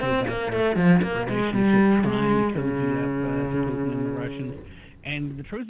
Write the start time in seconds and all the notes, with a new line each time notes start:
0.00 C4
0.27 A#3
0.52 A3
0.76 F3
1.02 A#3
1.29 G#3
1.53 G3
2.04 G#3
2.54 C#3